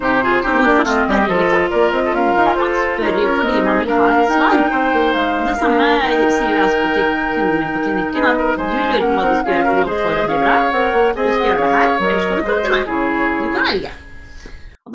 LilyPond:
<<
  \new Staff \with { instrumentName = "flute" } { \time 4/4 \tempo 4 = 140 c''4. d''8 dis''2 | d''8 dis''8 f''4 c''4 cis''4 | dis''4 f''4 g''2 | f''2 g''2~ |
g''2. dis''4 | gis''4 fis''4 f''4 dis''4 | f''4 fis''4 gis''8 fis''8 f''4 | dis''2 cis''2 | }
  \new Staff \with { instrumentName = "oboe" } { \time 4/4 g'8 gis'8 g'4 f'8 g'8 a'4 | ais'8. a'16 ais'4 a'4 ais'4~ | ais'8 gis'8 ais'2 c''4~ | c''4 ais'2.~ |
ais'2. gis'8 ais'8 | c''4 ais'4 gis'8 ais'8 c''4 | cis''2 dis''4 cis''4~ | cis''4 c''4 gis'2 | }
  \new Staff \with { instrumentName = "clarinet" } { \time 4/4 dis'8 f'8 dis'8 d'8 c'4 f'4~ | f'1 | dis'4 d'4 dis'2~ | dis'4 d'4 dis'2~ |
dis'1~ | dis'4 cis'8 dis'8 f'8 fis'8 gis'4~ | gis'4 ais'4 gis'2 | ais'4 gis'8 fis'8 e'2 | }
  \new Staff \with { instrumentName = "bassoon" } { \time 4/4 c4 c'8 ais8 a8 g8 f4 | ais8 c'8 cis'8 dis'8 f'4 dis'8 cis'8 | c'4 ais4 dis'8 d'8 c'8 ais8 | gis4 ais4 dis2~ |
dis2. b4 | gis4 ais8 c'8 cis'4 gis4 | cis'4 c'8 ais8 c'4 cis'4 | fis4 gis4 cis2 | }
>>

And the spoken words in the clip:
så hvorfor spørre, liksom? Mm. Man spør jo fordi man vil ha et svar. Og Det samme sier jeg også til kunden min på klinikken, at du lurer på hva du skal gjøre for noe for å bli bra. Du skal gjøre det her, eller så kan du komme til meg. Du kan velge. Og